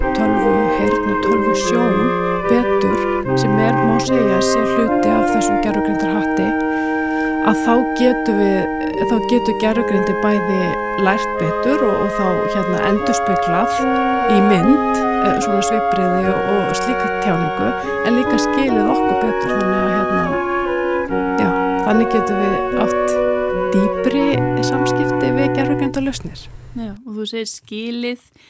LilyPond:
<<
  \new Staff \with { instrumentName = "flute" } { \time 4/4 \tempo 4 = 74 c''2 d''2 | c''4 dis''4 f''4 g''4~ | g''2. ais''4 | gis''2 dis''2 |
f''4 fis''4 gis''8 fis''8 f''4 | fis''2 gis''4 fis''8. gis''16~ | gis''2 fis''2 | d''4 cis''4 b'2 | }
  \new Staff \with { instrumentName = "flute" } { \time 4/4 g'4 c''2 b'4 | g'4 c''4. ais'4.~ | ais'1 | c''1 |
cis''2 dis''4 cis''4~ | cis''2~ cis''8 b'8 ais'4 | dis''4 cis''8 b'8 ais'4 cis''4~ | cis''8 b'4 ais'8 fis'2 | }
  \new Staff \with { instrumentName = "clarinet" } { \time 4/4 dis'2 gis'4 g'8 f'8 | dis'4 g'4 f'4 dis'4~ | dis'1~ | dis'2 gis'2~ |
gis'4 ais'4 gis'2 | ais'2 gis'4 fis'4~ | fis'4 f'4 cis'4 fis'4~ | fis'4.~ fis'16 e'16 d'2 | }
  \new Staff \with { instrumentName = "tuba" } { \time 4/4 c'8 ais8 gis8 g8 f4 g4 | c4 c'4 d'4 dis'4~ | dis'2. g4 | gis1 |
cis'4 c'8 ais8 c'4 cis'4 | fis2 cis'8 d'8 dis'8 cis'8 | b4 cis'4 fis4 ais4 | b4 fis4 b,2 | }
>>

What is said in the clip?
tölvu heyrn og tölvu sjón betur sem er, má segja, sé hluti af þessum gerðugreindar hatti að þá getur við, þá getur gerðugreindi bæði lært betur og, og þá hérna endurspeglað í mynd, uh, svona svipriði og, og slíka tjáningu en líka skilið okkur betur þannig að hérna Já, þannig getur við átt dýbri samskipti við gerðurgrænta lausnir. Já, og þú segir skilið,